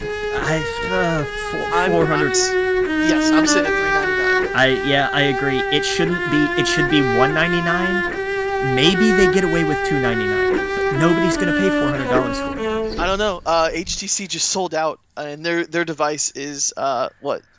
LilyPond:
\new Staff \with { instrumentName = "cello" } { \time 4/4 \tempo 4 = 148 gis'4 ais'2 gis'4~ | gis'4 fis'2 dis'4~ | dis'8 d'8 g'4 fis'4 g'4~ | g'2. f'4~ |
f'4 g'4 f'2 | g'2 fis'4 g'4~ | g'4 fis'4 g'4 e'4 | d'4. cis'16 b16 cis'4 a4 | }